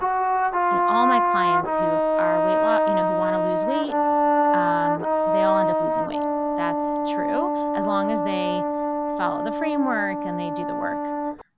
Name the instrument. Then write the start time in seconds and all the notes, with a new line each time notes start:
trombone
0.00 F#4
0.53 F4
1.65 D#4
3.88 D4
5.00 D#4
6.09 D4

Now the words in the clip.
you know, all my clients who are weight loss, you know, who want to lose weight, um, they all end up losing weight that's true as long as they follow the framework and they do the work.